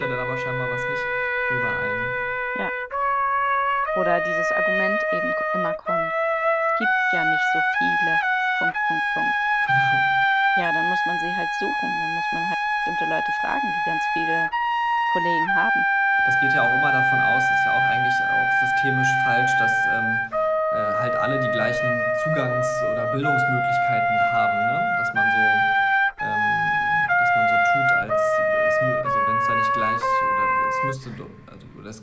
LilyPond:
\new Staff \with { instrumentName = "trumpet" } { \time 4/4 \tempo 4 = 62 b'2. cis''4 | dis''2 e''4 fis''4 | gis''8 fis''8 gis''4 g''4 gis''4~ | gis''2. ais''4 |
g''1~ | g''4 dis''2. | f''2 g''4 gis''4 | f''4 dis''4 cis''4 c''4 | }